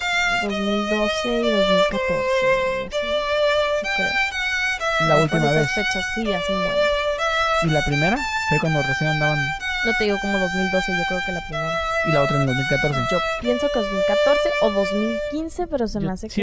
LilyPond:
\new Staff \with { instrumentName = "violin" } { \time 4/4 \tempo 4 = 125 f''4 dis''2 d''4 | c''2 d''2 | g''4 fis''4 e''4 fis''4~ | fis''4 d''2 e''4 |
fis''8 g''8 a''4 g''2 | fis''4 g''2. | e''2 fis''4 e''4 | d''1 | }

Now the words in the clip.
2012 y 2014, algo así. Yo creo. La Por última esas vez. fechas, sí, hace un buen. ¿Y la primera? Fue cuando recién andaban. No te digo como 2012, yo creo que la primera. Y la otra en el 2014. Yo pienso que 2014 o 2015, pero se me Yo- hace sí, que...